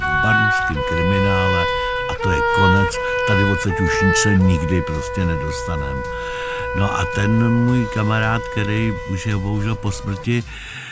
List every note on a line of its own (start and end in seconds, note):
0.00 0.73 F#4
0.75 2.18 B4
2.18 2.91 A#4
2.93 3.66 B4
3.68 4.39 A4
4.39 10.24 B4